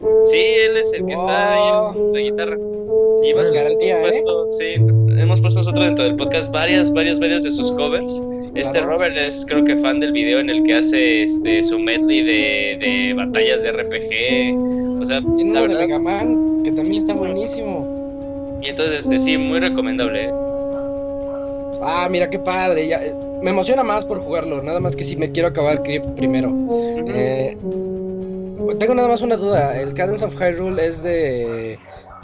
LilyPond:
\new Staff \with { instrumentName = "tuba" } { \time 4/4 \tempo 4 = 63 a4 fis4 gis4 a4~ | a4 a,4 d'8 cis'8 d'4 | b4 cis'4 d'4 dis'4 | e'8 dis'8 cis'8 b8 a4 b4 |
e'4 dis'4 cis'2 | c'4 cis'2.~ | cis'2 cis4 cis'8 c'8 | ais8 gis8 fis4 gis4 cis4 | }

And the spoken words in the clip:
sí, él es el que está ahí en la guitarra. Sí, Y hemos ¿eh? puesto, sí, hemos puesto nosotros dentro del podcast varias, varias, varias de sus covers. Este claro. Robert es creo que fan del video en el que hace este su medley de, de batallas de RPG. O sea, Tiene uno de verdad, Mega Man que también Sí, está buenísimo. y entonces este sí, muy recomendable. ¿eh? Ah, mira qué padre. Ya, eh, me emociona más por jugarlo. Nada más que si me quiero acabar Crypt primero. Tengo nada más una duda. ¿El Cadence of Hyrule es de.